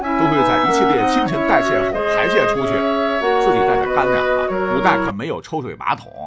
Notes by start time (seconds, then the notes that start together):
0.00 C#4 E4 E5 G#5
0.34 B3 D#4
0.64 A#3 C#4 F#5
0.96 C4 D#4 D#5
1.26 C#4 E4 C#5 E5
1.61 F#4
1.91 G#3 G#4 C5 D#5
2.55 C#4 C#5 E5
3.20 A#3 F#4 F#5
3.83 B3 B4 D#5
4.47 F#3 A#4 C#5
4.79 E4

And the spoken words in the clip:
都会在一系列新陈代谢后排泄出去，自己带的干粮哈。古代可没有抽水马桶，